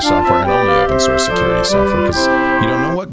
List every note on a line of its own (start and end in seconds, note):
0.00 0.23 D4
0.00 0.44 F4
0.00 0.21 F5
0.00 0.43 A5
0.23 0.43 C4
0.23 0.44 E5
0.43 0.86 B3
0.43 1.27 G4
0.43 0.89 D5
0.43 0.64 G5
0.66 0.87 F5
0.86 1.28 C4
0.86 1.71 C5
0.86 1.29 E5
1.27 1.68 F3
1.27 1.69 A4
1.27 2.13 D5
1.68 2.10 G3
1.68 1.91 G4
1.68 2.10 B4
1.92 2.12 F4
2.10 2.97 C3
2.10 2.97 E4
2.10 2.95 G4
2.10 2.97 C5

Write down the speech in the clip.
software and only open source security software because you don't know what